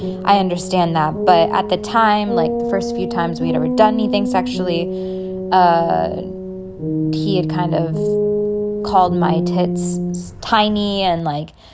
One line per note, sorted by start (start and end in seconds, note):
0.00 1.13 F#3
1.13 2.26 G#3
2.26 3.39 A#3
3.39 4.52 B3
4.52 6.79 F#3
6.79 7.92 D#3
7.92 9.05 G#3
9.06 10.19 F3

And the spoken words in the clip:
I understand that. But at the time, like the first few times we had ever done anything sexually, uh, he had kind of called my tits tiny and like,